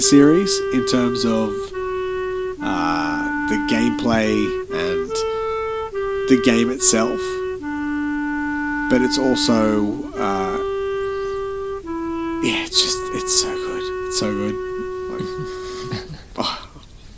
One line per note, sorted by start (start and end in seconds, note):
0.00 1.69 G4
1.70 2.54 F#4
2.57 4.21 D4
4.21 4.64 F#4
4.67 5.07 G4
5.07 5.91 A4
5.91 6.76 G4
6.76 7.59 F#4
7.59 10.12 D4
10.13 11.82 G4
11.83 12.67 E4
12.70 16.08 F#4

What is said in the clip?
series in terms of uh, the gameplay and the game itself but it's also uh, yeah, it's just it's so good. It's so good. Like, oh,